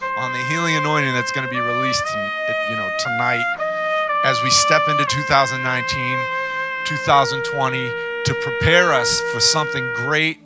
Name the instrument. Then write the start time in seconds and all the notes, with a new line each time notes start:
trumpet
0.01 C5
1.53 D5
2.04 D#5
3.04 F5
3.58 D#5
4.08 D5
5.07 C5
7.11 A#4